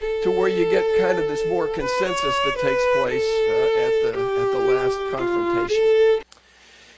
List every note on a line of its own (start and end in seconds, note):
0.00 1.80 A4
1.80 2.05 B4
2.05 2.55 C#5
2.55 3.07 B4
3.09 4.13 A4
4.14 5.17 G4
5.19 5.68 F4
5.68 6.20 A4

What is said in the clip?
to where you get kind of this more consensus that takes place uh, at the at the last confrontation.